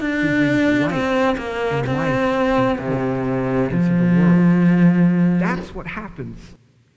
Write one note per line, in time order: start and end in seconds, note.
0.00 0.90 D4
0.90 1.36 C4
1.37 1.83 A#3
1.86 2.78 C4
2.78 3.70 C3
3.71 5.56 F3